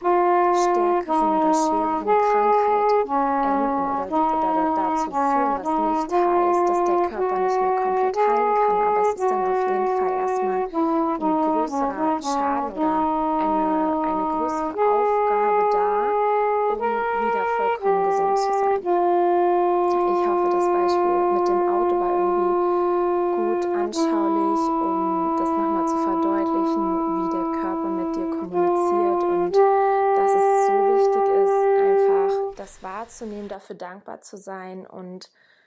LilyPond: \new Staff \with { instrumentName = "saxophone" } { \time 4/4 \tempo 4 = 59 f'4 dis'4 gis'4 cis'4 | dis'4 cis'8 dis'8 f'4 fis'4 | gis'4 fis'4. e'8 dis'8 cis'16 dis'16 | cis'8 dis'2 gis'4.~ |
gis'8 ais'4 g'4 f'4.~ | f'2.~ f'8 e'8~ | e'1 | f'4 g'2. | }